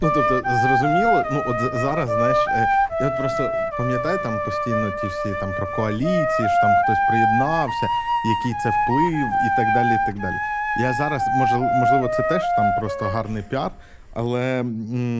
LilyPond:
\new Staff \with { instrumentName = "flute" } { \time 4/4 \tempo 4 = 145 d''4 g''4 f''4 dis''4~ | dis''4 d''4 g''4 e''4~ | e''4 d''2.~ | d''2~ d''8 dis''4 f''8~ |
f''8 g''4. gis''8 ais''4.~ | ais''8 gis''4 ais''8 gis''8 g''4.~ | g''8 gis''2~ gis''8 g''4 | f''4 dis''4 f''4 cis''4 | }